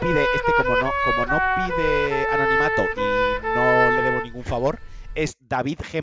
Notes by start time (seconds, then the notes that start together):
0.00 B4
0.43 A#4
0.64 B4
0.84 C#5
1.27 F#4
1.69 B4
2.09 A4
2.96 B4
3.42 A4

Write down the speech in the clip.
pide, este como no, como no pide anonimato y no le debo ningún favor, es David G.